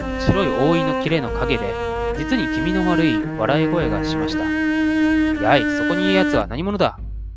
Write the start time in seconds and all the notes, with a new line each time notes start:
0.00 C4
1.08 A#3
2.15 D#4
3.23 D#3
4.31 D#4
5.35 D4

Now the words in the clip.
白い覆いの切れの影で実に気味の悪い笑い声がしました。やい、そこにいる奴は何者だ？